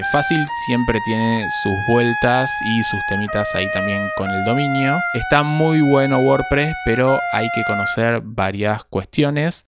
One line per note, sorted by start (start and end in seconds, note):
0.00 0.47 G5
0.47 1.40 A#5
1.40 3.27 G#5
3.27 4.21 D#5
4.24 5.17 F5
5.17 7.04 F#5
7.05 7.96 F5